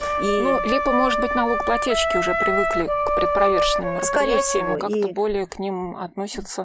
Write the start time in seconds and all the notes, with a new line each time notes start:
0.00 D5
1.88 E5
2.86 D5
3.82 C#5